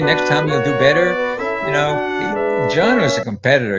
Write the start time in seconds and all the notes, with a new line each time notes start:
0.00 B3 D4 F#4 B4
0.47 A#3 F#4 C#5
0.92 B3 D5
1.16 B4
1.37 C#4 E4 A4 E5
1.63 G4
1.85 D4 F#4 F#5
2.29 G#3 B4 E5
2.78 A#3 C#4 C#5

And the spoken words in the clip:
Next time you'll do better." You know, he, John was a competitor.